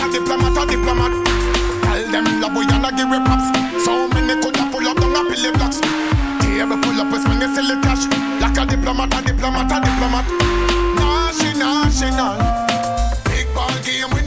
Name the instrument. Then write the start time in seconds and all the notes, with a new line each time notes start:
clarinet
0.00 F4
2.04 D#4
2.45 C#4
2.89 C4
3.70 F4
4.10 D#4
4.49 C#4
4.73 D#4
4.93 F4
5.36 D#4
5.55 C#4
5.72 D#4
6.14 C#4
9.42 C4
10.26 F4
11.29 D#4
11.50 D4
11.91 C4
12.33 A#3